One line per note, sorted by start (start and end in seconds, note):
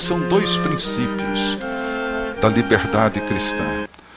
0.00 0.77 F3
0.00 0.81 F4
0.00 0.80 G#4
0.00 0.41 C5
0.41 0.80 D5
0.81 1.60 G3
0.81 1.20 D#4
0.81 1.57 A#4
0.81 1.17 D#5
1.17 1.57 D4
1.17 1.55 G5
1.57 2.34 A3
1.57 2.34 C4
1.57 2.34 C5
1.57 2.36 F5
2.34 3.11 A#3
2.34 3.12 C#4
2.34 3.11 A#4
2.34 3.12 G5
3.12 3.86 G#3
3.12 3.86 D#4
3.12 3.86 C5
3.12 3.86 G#5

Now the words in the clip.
são dois princípios da liberdade cristã.